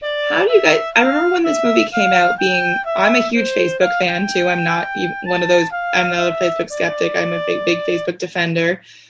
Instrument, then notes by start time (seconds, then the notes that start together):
clarinet
0.01 D5
0.47 E5
0.94 F5
1.43 E5
1.91 F5
2.37 G5
2.84 E5
3.33 C5
3.79 F5
4.06 G5
5.25 A5
5.70 F5
6.17 E5
6.69 D5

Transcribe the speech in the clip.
How do you guys i remember when this movie came out being i'm a huge facebook fan too. I'm not one of those i'm not a facebook skeptic. I'm a big facebook defender.